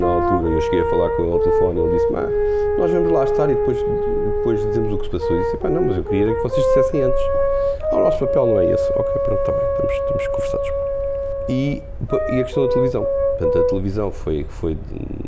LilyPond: \new Staff \with { instrumentName = "horn" } { \time 4/4 \tempo 4 = 139 f'4 ais'2 a'4 | ais'4 gis'2.~ | gis'1 | ais'4 fis'4 gis'8 ais'8 c''4 |
cis''2 dis''4 cis''4~ | cis''1~ | cis''1 | dis''4 b'4 cis''4 b'4 | }